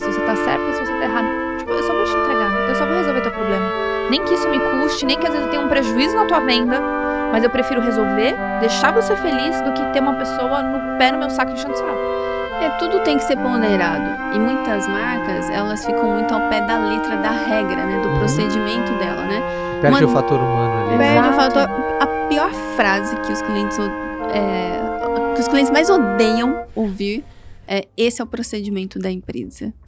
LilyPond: <<
  \new Staff \with { instrumentName = "flute" } { \time 4/4 \tempo 4 = 72 d''4 a'4 d''4 e''4~ | e''4 d''4 e''4 c''4 | d''4 e''4 d''4 e''4~ | e''2. f''4 |
g''2 gis''4 f''4 | g''2 gis''2 | g''4 f''4 g''4 gis''4~ | gis''4 f''2. | }
  \new Staff \with { instrumentName = "oboe" } { \time 4/4 a'2 d''2 | cis''4 a'4 b'4 a'4 | g'1~ | g'2 c''2 |
b'4 c''2 ais'4~ | ais'4 c''2. | cis''2. c''4~ | c''2 ais'4 f'4 | }
  \new Staff \with { instrumentName = "clarinet" } { \time 4/4 f'4 e'4 f'4 ais'4 | a'8 g'8 f'4 e'2 | d'4 c'4 b4 c'4~ | c'2 g'4 a'4 |
d'4 dis'2 d'4 | dis'2 f'2~ | f'2 dis'2~ | dis'2 cis'8 c'8 ais4 | }
  \new Staff \with { instrumentName = "bassoon" } { \time 4/4 d'4 c'4 ais8 a8 g4 | a4 d4 gis4 a4 | b4 c'4 g4 c4~ | c4 c'4 b4 a4 |
g4 c'4 f4 ais4 | dis'8 d'8 c'8 ais8 gis8 g8 f4 | ais2 dis4 gis4~ | gis4 a4 ais2 | }
>>